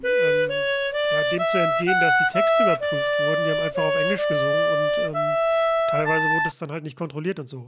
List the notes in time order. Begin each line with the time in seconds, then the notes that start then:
0.03 B4
0.49 C#5
0.93 D5
1.37 E5
1.86 F#5
2.33 E5
2.80 D5
3.74 C#5
4.17 D5
5.13 E5
6.04 A5